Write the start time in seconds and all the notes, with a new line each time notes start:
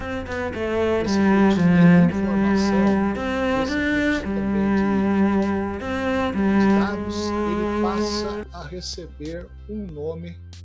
0.00 C4
0.26 B3
0.54 A3
1.05 G3
1.56 F3
2.11 G3
3.15 C4
3.68 D4
4.24 G3
5.80 C4
6.33 G3
6.86 G#3